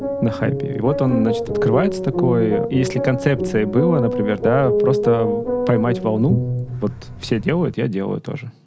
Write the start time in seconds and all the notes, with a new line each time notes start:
0.00 C#4
0.42 C#3
0.86 C#4
1.09 C4
1.26 A#3
1.48 G#3
1.71 F#3
2.13 F3
2.50 A#3
2.73 F#3
2.95 C#4
3.38 F#3
3.75 B3
4.42 A#3
4.62 G#3
5.03 A#3
5.45 B3
5.85 F#3
6.28 B2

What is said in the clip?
на хайпе. И вот он, значит, открывается такой. Если концепция была, например, да, просто поймать волну, вот все делают, я делаю тоже.